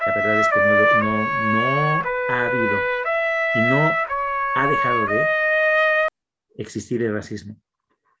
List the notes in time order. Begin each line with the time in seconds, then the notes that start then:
0.00 E5
0.51 D5
1.00 C#5
2.04 B4
3.04 E5
4.08 C#5
5.07 D#5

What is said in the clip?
La verdad es que no, no, no ha habido y no ha dejado de existir el racismo.